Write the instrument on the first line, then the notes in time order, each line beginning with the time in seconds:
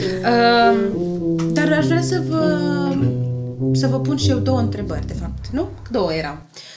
tuba
0.00 F#3
0.61 G3
0.93 F3
1.18 E3
1.78 C3
2.38 F3
2.99 B2
3.59 C3
4.20 G2
4.79 C2